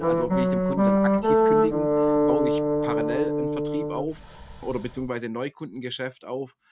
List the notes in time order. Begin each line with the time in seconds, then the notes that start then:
0.00 E3
0.29 F#3
0.76 G3
1.21 A3
1.68 D3